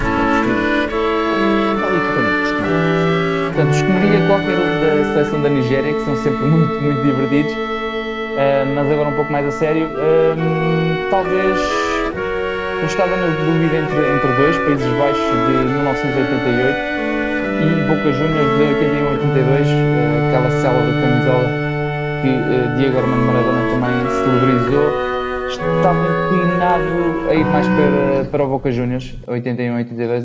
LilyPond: <<
  \new Staff \with { instrumentName = "oboe" } { \time 4/4 \tempo 4 = 68 a'8 b'8 cis''4 d''4 e''4 | fis''2 e''2~ | e''2.~ e''8. fis''16~ | fis''8. d''4 cis''2 d''16~ |
d''8. e''4 fis''2 e''16~ | e''4.~ e''16 fis''2~ fis''16~ | fis''2 cis''4 fis''16 e''8. | dis''4 cis''2 b'4 | }
  \new Staff \with { instrumentName = "clarinet" } { \time 4/4 e'4 a'2 g'4 | fis'8 g'8 a'2.~ | a'2.~ a'16 g'8 fis'16~ | fis'4~ fis'16 gis'8 ais'2 b'16~ |
b'8. a'2 b'4~ b'16~ | b'8. a'2.~ a'16~ | a'2. fis'4~ | fis'4 gis'4 fis'8 e'8 dis'4 | }
  \new Staff \with { instrumentName = "cello" } { \time 4/4 cis'8 d'8 e'4 d'4. cis'8 | d'2 cis'2~ | cis'1~ | cis'8. d'8 e'8 fis'2~ fis'16~ |
fis'8. e'4 d'2~ d'16~ | d'8. cis'4 d'2~ d'16~ | d'2 e'4 cis'4 | b2 ais4 fis4 | }
  \new Staff \with { instrumentName = "double bass" } { \time 4/4 a4. g8 fis4 e4 | d8 e8 fis8 g8 a2~ | a2.~ a8. ais16~ | ais8. b4 fis2 b16~ |
b16 cis'8 d'8 cis'8 d'8 cis'8 b8 a8 g16~ | g8. a4 d2~ d16~ | d2 a4 ais4 | b4 e4 fis4 b,4 | }
>>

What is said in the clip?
futebol vestida, qual equipamento que escolherias? Portanto, escolheria qualquer um da seleção da Nigéria, que são sempre muito, muito divertidos. Uh, mas agora um pouco mais a sério. Uh, talvez eu estava na dúvida entre, entre dois, Países Baixos de 1988 e Boca Juniors de 81-82, uh, aquela célebre camisola que Diego Armando Maradona também celebrizou estava inclinado a ir mais para, para o Boca Juniors, 81-82,